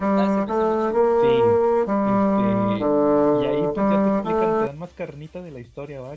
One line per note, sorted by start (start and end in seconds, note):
0.00 0.46 G3
0.47 0.92 A3
0.92 1.86 A#3
1.86 2.79 G3
2.79 3.72 D3
3.75 4.22 G3
4.24 4.67 A3